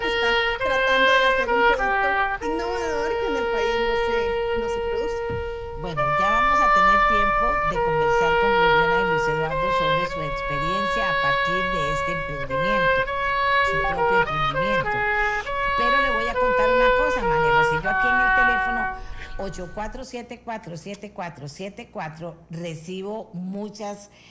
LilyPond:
\new Staff \with { instrumentName = "oboe" } { \time 4/4 \tempo 4 = 101 ais'4 c''4. ais'8 g'4 | ais'1~ | ais'2 d''2~ | d''4 ais'2. |
c''4 cis''2.~ | cis''4 c''4 cis''4. ais'8 | dis''8 c''8 gis'4 cis''4. b'8~ | b'4 ais'4 fis'2 | }